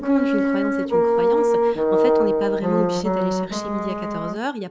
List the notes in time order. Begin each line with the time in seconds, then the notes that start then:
0.00 C#4
0.89 A#3
1.75 D#3
2.61 F3
3.03 F#3
3.50 G#3